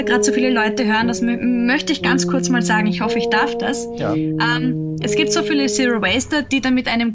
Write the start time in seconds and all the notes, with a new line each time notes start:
0.00 G#3
1.00 F#3
2.00 F3
3.00 A#3
4.00 D#3
5.02 G#3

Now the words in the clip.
gerade so viele Leute hören, das möchte ich ganz kurz mal sagen. Ich hoffe, ich darf das. Ja. Ähm, es gibt so viele Zero Waster, die dann mit einem